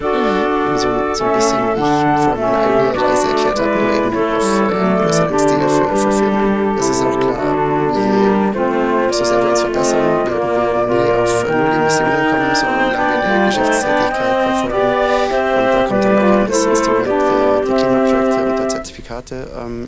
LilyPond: <<
  \new Staff \with { instrumentName = "flute" } { \time 4/4 \tempo 4 = 102 d''2 e''4 fis''4 | e''4 d''2 cis''4 | d''4. c''8 b'8 a'4.~ | a'4. ais'4 c''4 d''8~ |
d''8 dis''4 d''2 g''8~ | g''1~ | g''4 d''4 e''4 d''4 | c''4 d''4 e''2 | }
  \new Staff \with { instrumentName = "clarinet" } { \time 4/4 a'1~ | a'8 g'8 fis'4 b'4 a'4~ | a'4 g'8 fis'8 g'2~ | g'8 fis'4 g'4 f'4.~ |
f'2~ f'8 ais'4.~ | ais'4. c''8 d''4 c''8 d''8 | dis''4 d''4 c''4 b'4 | a'4 g'2. | }
  \new Staff \with { instrumentName = "saxophone" } { \time 4/4 fis'2 cis'4 d'4 | cis'4 d'4 e'2 | a4 d'2~ d'8 e'8~ | e'8 d'2 c'4 ais8~ |
ais8 c'4 ais4 f'4 dis'8~ | dis'2 d'8 f'8 dis'8 d'8 | c'4 g'2~ g'8 f'8 | e'4 d'4 c'2 | }
  \new Staff \with { instrumentName = "cello" } { \time 4/4 d'2 a4 d4 | a4 b8 a8 gis4 a8 g8 | fis8 e8 d4 g4. c8~ | c8 d4 g4 a4 ais8~ |
ais8 a4 ais4 ais,4 dis8~ | dis8 dis'8 d'8 c'8 b8 g8 a8 b8 | c'4 b4 c'4 g4 | a4 b4 c'2 | }
>>